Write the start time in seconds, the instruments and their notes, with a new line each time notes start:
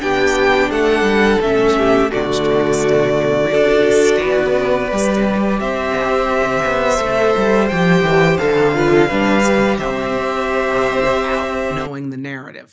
0.00 cello B3, viola D4, violin G4 G5
0.70 cello A3, violin A4 F#5
1.02 cello G3
1.41 cello A3, viola C#4, violin E5
1.77 violin G4
2.09 cello D3, viola A3, violin F#4 D5
3.48 cello D4, viola F#4, violin A4
4.20 cello B3, violin B4
4.91 cello G3, viola G4
5.59 cello C4, violin C5 E5
6.64 cello B3
6.97 cello A3, viola A4
7.36 cello G3
7.68 cello F3, viola G4, violin G5
8.02 cello E3
8.37 cello D3, viola A4, violin F5
8.74 viola F4, violin B4
8.91 violin A4
9.07 cello G3, viola D4, violin B4
9.42 viola G4
9.78 cello C4, violin C5 E5